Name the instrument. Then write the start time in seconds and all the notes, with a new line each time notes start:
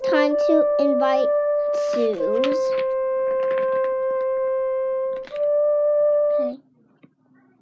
horn
0.00 C5
0.30 D5
2.17 C5
5.30 D5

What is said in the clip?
time to invite Suze. Okay.